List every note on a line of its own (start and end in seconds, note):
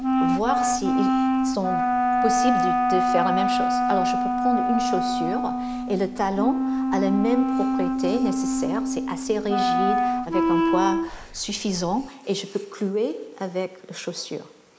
0.00 0.39 C4
0.41 0.79 B3
0.79 1.58 C4
1.59 6.32 B3
6.32 9.47 C4
9.47 10.26 B3
10.28 11.07 E4